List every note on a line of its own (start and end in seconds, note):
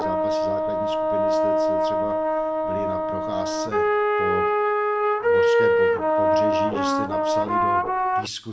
0.00 3.71 D#4
3.71 5.21 G#4
5.22 5.97 A#4
5.97 6.72 D#4
6.74 7.09 C#4
7.09 7.46 D#4
7.47 7.85 F4
7.86 8.23 F#4